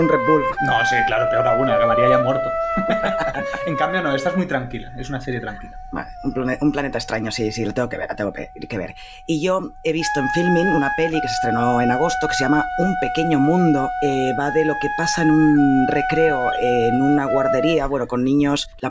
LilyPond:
\new Staff \with { instrumentName = "flute" } { \time 4/4 \tempo 4 = 108 c''4 g''4 e''4 d''4 | e''2 cis''2 | fis''1~ | fis''1~ |
fis''2 gis''2 | fis''1~ | fis''2 gis''2 | fis''2. e''4 | }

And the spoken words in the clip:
un Red Bull. No, sí, claro, peor aún, acabaría ya muerto. en cambio, no, esta es muy tranquila, es una serie tranquila. Vale, un, plane- un planeta extraño, sí, sí, lo tengo que ver, lo tengo que que ver. Y yo he visto en Filming una peli que se estrenó en agosto que se llama Un pequeño mundo. Eh, va de lo que pasa en un recreo eh, en una guardería, bueno, con niños. La